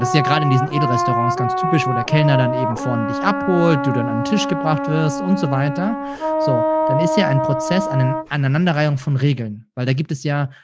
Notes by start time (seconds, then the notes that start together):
0.00 F#4
0.70 F4
1.36 F#4
2.06 D#4
2.77 C#4
6.19 D#4